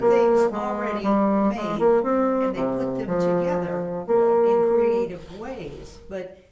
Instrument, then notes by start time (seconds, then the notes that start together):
bassoon
0.00 A#3
0.50 G#3
1.02 G3
1.56 G#3
1.79 A#3
2.03 C4
2.54 C3
3.07 F3
4.06 A#3